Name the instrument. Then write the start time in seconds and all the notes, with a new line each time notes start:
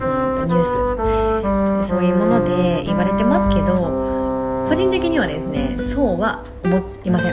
bassoon
0.00 C4
0.48 B3
0.97 A3
1.42 G3
1.87 F3
2.86 G3
3.80 C3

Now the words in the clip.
うん、ニュースそういうもので言われてますけど個人的にはですねそうは思いません。